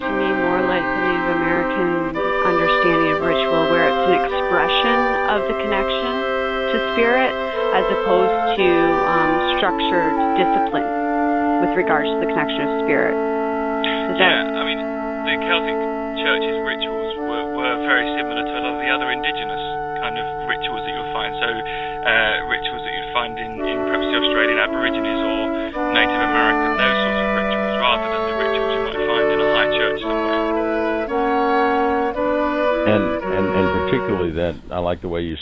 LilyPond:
<<
  \new Staff \with { instrumentName = "flute" } { \time 4/4 \tempo 4 = 56 c''2 d''4 e''8 f''8 | g''4 e''2~ e''8 f''8 | g''4 a''8 g''8 f''4 e''4~ | e''1 |
fis''1~ | fis''2 e''8 d''8 e''4 | fis''4 e''2 d''4 | e''4 fis''4 d''4 cis''4 | }
  \new Staff \with { instrumentName = "oboe" } { \time 4/4 g'2 d''4 c''4 | d''4 c''2. | d''4 a'2.~ | a'1~ |
a'1~ | a'1 | d''2 cis''4 a'4 | cis''8 b'8 cis''4 b'4 ais'4 | }
  \new Staff \with { instrumentName = "clarinet" } { \time 4/4 dis'2 g'2~ | g'2. a'4 | g'8 f'8 e'4 d'4 cis'4~ | cis'1 |
d'1~ | d'2 fis'4 e'4 | d'4 b'4 a'8 g'8 fis'4 | e'4 cis'4 d'8 e'8 fis'4 | }
  \new Staff \with { instrumentName = "bassoon" } { \time 4/4 c4 c'4 b4 c'4 | b4 c'2 b8 a8 | b4 cis'4 d'4 a4~ | a1 |
d'2 d2~ | d2 d'4 cis'4 | b8 a8 g4 a4 d4 | a4 ais4 b4 fis4 | }
>>